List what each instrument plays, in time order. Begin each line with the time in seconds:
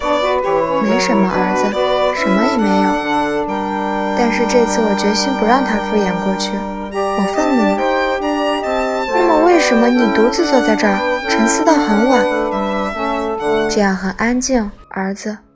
0.00 bassoon B3, saxophone D4 C#5, violin D5
0.21 saxophone F#4 B4
0.41 bassoon E3, saxophone G4, violin C#5
0.66 saxophone C#4
0.86 bassoon F#3, saxophone F#4 A#4
1.06 saxophone E4
1.29 bassoon B2, saxophone D4 F#4, violin B4
1.71 bassoon B3, saxophone F#4 B4, violin D5
2.15 bassoon C#4, saxophone E4, violin E5
2.37 saxophone A4
2.58 bassoon D4, saxophone D4, violin F#5
3.02 bassoon D3
3.46 bassoon G3, saxophone A#4, violin G5
6.90 saxophone G4 D5, violin A#5
7.32 bassoon C4, saxophone D#5, violin A5
7.55 bassoon D4, saxophone D5
7.76 bassoon D#4, saxophone C5, violin G5
8.19 bassoon D4, saxophone D5, violin A#5
8.60 bassoon C4, saxophone D#5, violin A5
9.04 bassoon A3, saxophone F#4 C5
9.47 bassoon B3, saxophone D5, violin G5
9.90 bassoon C#4, saxophone E4 A4
10.34 saxophone D4, bassoon D4, violin F#5
10.79 bassoon B3, saxophone B4, violin G5
11.21 bassoon C#4, saxophone E4 A4
11.65 saxophone D4, bassoon D4, violin F#5
11.87 bassoon C#4
12.05 bassoon B3, saxophone B4
12.29 bassoon A3
12.51 bassoon G3, violin E5
12.93 bassoon A3, saxophone C#4 A4
13.38 bassoon D3, saxophone A3, violin F#5